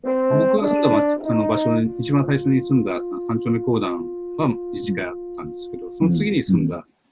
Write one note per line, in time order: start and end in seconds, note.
0.04 0.60 C4
0.60 1.20 D4
1.23 1.83 D#4
1.83 6.52 F4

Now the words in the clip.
僕が住んだ町あの場所に、一番最初に住んだ三丁目公団は自治会あったんですけど、その次に住んだ